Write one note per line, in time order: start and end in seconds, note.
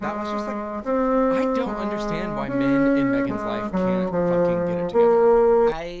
0.00 0.83 G#3
0.84 1.65 C4
1.65 2.47 G#3
2.47 3.28 C#4
3.28 3.69 G#3
3.72 4.10 F#3
4.10 4.92 F3
4.92 5.72 A#3